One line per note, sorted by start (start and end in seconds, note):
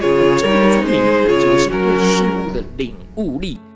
0.00 0.42 C#3
0.00 0.43 F4
0.00 0.42 G#4
0.00 0.85 C#5
0.42 0.82 G3
0.42 1.26 D#4
0.42 0.84 A#4
0.82 1.24 G#3
0.82 1.28 C5
0.88 1.68 G#4
1.26 1.70 C#3
1.26 1.67 F4
1.26 1.70 C#5
1.67 2.56 F#3
1.67 2.52 C#4
1.67 2.52 F#4
1.67 2.56 A#4